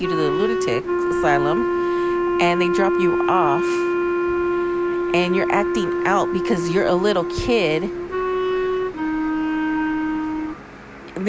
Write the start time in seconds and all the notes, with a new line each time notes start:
0.00 F#4
0.83 F4
8.09 F#4
8.93 D#4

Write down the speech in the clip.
you to the lunatic asylum and they drop you off, and you're acting out because you're a little kid. And